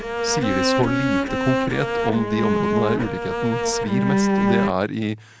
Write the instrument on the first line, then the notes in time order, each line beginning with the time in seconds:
cello
0.00 A#3
0.42 C4
0.84 C#4
1.27 C4
1.71 A#3
2.13 G#3
3.03 A#3
3.87 G3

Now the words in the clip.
sier de så lite konkret om de områdene der ulikheten svir mest. Og det er i